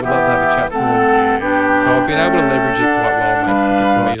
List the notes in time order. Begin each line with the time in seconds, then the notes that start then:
0.00 E3 B3 G4 E5
0.70 A3 C4 A4 F#5
1.39 B3 D4 G4 G5
2.06 A3 C#4 A4
2.75 D4 F#5
3.46 G3 B4 F5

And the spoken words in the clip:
We'd love to have a chat to him. Yeah, no. So I've been able to leverage it quite well, mate, to get to well meet